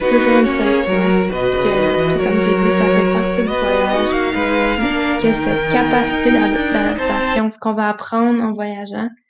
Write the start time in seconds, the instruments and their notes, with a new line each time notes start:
0.00 cello B3, viola D#4, violin F#4 B4
0.43 cello A#3, viola C#4, violin C#5
0.62 violin G#4
0.86 cello F#3, viola F#4, violin A#4
1.30 cello B2, violin B4 D#5
1.55 cello C#3
1.76 cello D#3
1.97 cello E3
2.16 cello F#3, violin A#4 C#5
3.45 cello B3, violin B4 D#5
3.90 viola D#4, violin F#4
4.11 cello A#3, violin F5
4.34 cello G#3, violin B4
4.77 cello A#3, viola D4, violin A#4
5.21 cello D#3, viola D#4, violin G5
6.10 cello D#4
6.53 cello D4
6.97 cello C4, violin C5 A5